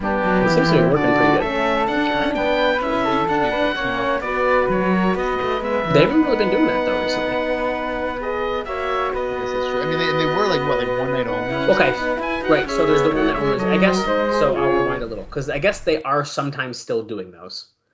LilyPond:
<<
  \new Staff \with { instrumentName = "oboe" } { \time 4/4 \tempo 4 = 128 g'2 d''4 e''4 | fis''4 g''4 e''4 fis''4~ | fis''4 d''4 cis''4 dis''4 | e''4 fis''2.~ |
fis''4. dis''4 e''4 dis''8~ | dis''1 | fis''2 gis''8 fis''8 e''4 | fis''8 e''8 dis''2 cis''4 | }
  \new Staff \with { instrumentName = "flute" } { \time 4/4 d'4 e'4 fis'4 a'4~ | a'4 b'4. a'4 b'8 | cis''4 b'4. ais'8 b'4~ | b'1~ |
b'2~ b'8 cis''4 b'8~ | b'1~ | b'2. cis''4~ | cis''4. c''16 ais'16 c''4 gis'4 | }
  \new Staff \with { instrumentName = "horn" } { \time 4/4 b4. c'8 d'4 cis'4 | d'2 e'4 d'4 | cis'4 fis'2. | b8 cis'8 dis'2.~ |
dis'4. gis'4 fis'4.~ | fis'1 | dis'8 e'8 fis'8 dis'8 e'8 fis'8 gis'4 | fis'8 gis'8 a'8 fis'8 dis'8 gis'16 fis'16 f'4 | }
  \new Staff \with { instrumentName = "cello" } { \time 4/4 g8 fis8 e4 d4 a4 | d'8 cis'8 b4 cis'4 d'4 | ais4 b4 fis4 b8 a8 | gis8 e8 b2.~ |
b2~ b8 ais4 b8~ | b1~ | b8 cis'8 dis'8 b8 e'8 dis'8 cis'8 b8 | a8 gis8 fis4 gis4 cis4 | }
>>